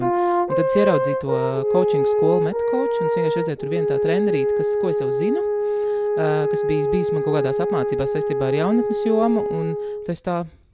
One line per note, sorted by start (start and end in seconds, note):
0.00 0.48 F4
0.48 1.24 C5
1.27 1.53 A#4
1.53 2.51 G#4
2.51 3.53 A#4
3.58 10.15 G#4